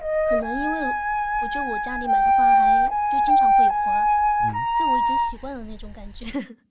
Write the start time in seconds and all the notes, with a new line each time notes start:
0.00 D#5
0.41 G#5
2.06 G5
2.88 G#5
3.29 G5
3.69 G#5
4.52 A#5